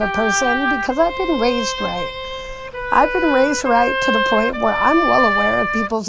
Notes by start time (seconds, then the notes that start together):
0.00 G4
0.89 C5
2.73 B4
3.64 C5
4.52 D5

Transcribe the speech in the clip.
a person because I've been raised right. I've been raised right to the point where I'm well aware of people's